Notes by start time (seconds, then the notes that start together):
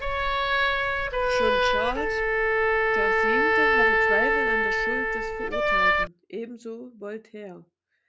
0.00 C#5
1.12 B4
1.95 A4
5.51 D5